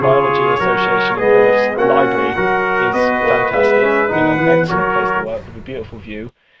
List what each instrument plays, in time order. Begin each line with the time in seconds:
0.00 tuba C#3, trombone F4, trumpet G#4 C#5
0.59 tuba F#3, trombone F#4, trumpet A#4
1.16 tuba G#3, trombone B3, trumpet G#4 D#5
1.76 tuba A#3, trombone C#4, trumpet F#4 F#5
2.35 tuba F#3, trombone F#4, trumpet A#4
2.92 tuba B3, trumpet B4 D#5
3.23 tuba A#3
3.52 tuba G#3, trombone B3, trumpet E5
3.81 trombone C#4
4.08 tuba D#3, trombone D#4, trumpet F#5
4.37 tuba E3, trombone B3
4.67 tuba F#3, trombone F#4, trumpet A#4 C#5